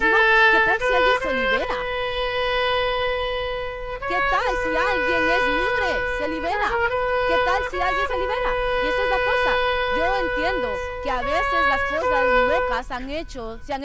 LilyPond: \new Staff \with { instrumentName = "oboe" } { \time 4/4 \tempo 4 = 150 a'2 b'4 c''4 | b'1~ | b'2 cis''4 b'4~ | b'1~ |
b'16 gis'8 ais'8 b'2 cis''8.~ | cis''16 b'2.~ b'8.~ | b'1 | cis''2 b'2 | }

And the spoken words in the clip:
digo? ¿Qué tal si alguien se libera? ¿Qué tal si alguien es libre? Se libera. ¿Qué tal si alguien se libera? Y esa es la cosa. Yo entiendo que a veces las cosas locas han hecho, se han